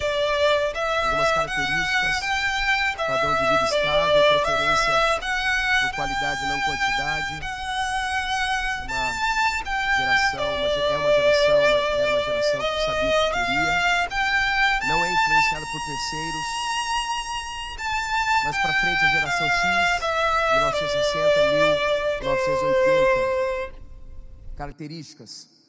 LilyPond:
\new Staff \with { instrumentName = "violin" } { \time 4/4 \tempo 4 = 81 d''4 e''4 fis''4 g''4 | e''4 d''4 e''4 fis''4 | g''2 fis''2 | a''4 g''4 d''2~ |
d''4 dis''4 f''4 g''4 | a''4 ais''2. | a''4 g''4 f''4 e''4 | d''2 c''2 | }